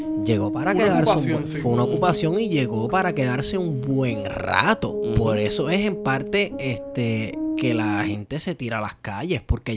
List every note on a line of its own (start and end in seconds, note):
0.00 0.81 D#4
0.84 1.65 D#3
1.65 4.07 G#3
4.07 4.87 C#4
4.87 6.49 G#3
6.50 7.31 C#4
7.32 8.13 D#4